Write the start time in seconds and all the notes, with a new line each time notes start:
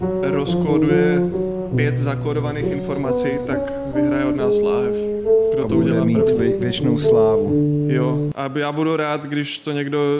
0.00 F#3
0.47 F3
0.65 D#3
0.87 F3
1.32 F#3
1.71 B2
2.62 F#3
3.04 B3
3.50 C#4
3.93 D4
4.37 G#3
5.24 A3
5.69 E3
6.14 A3
6.37 G3
6.58 F#3
6.78 D3
7.02 A3
7.46 D3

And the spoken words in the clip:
rozkóduje pět zakódovaných informací, tak vyhraje od nás láhev. Kdo a to bude udělá mít první. vě, věčnou slávu. Jo, a já budu rád, když to někdo